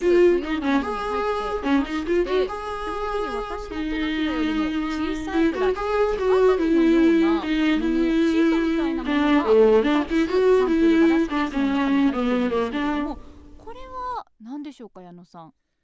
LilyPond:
\new Staff \with { instrumentName = "viola" } { \time 4/4 \tempo 4 = 146 f'4 dis'8 cis'8 gis'2 | cis'8 dis'8 f'8 fis'8 gis'2~ | gis'4 dis'2.~ | dis'4 e'8 fis'8 gis'4 fis'4 |
e'2 dis'4 e'4~ | e'2 d'4 a4 | d'8 e'8 fis'4 e'4. d'8 | cis'4. b4 ais8 d'4 | }